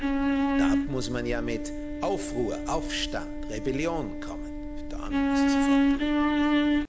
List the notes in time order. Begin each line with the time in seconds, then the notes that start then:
0.00 C#4
0.85 D4
5.11 C#4
5.99 D4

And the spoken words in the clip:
Da muss man ja mit Aufruhr, Aufstand, Rebellion kommen. Dann ist er sofort da.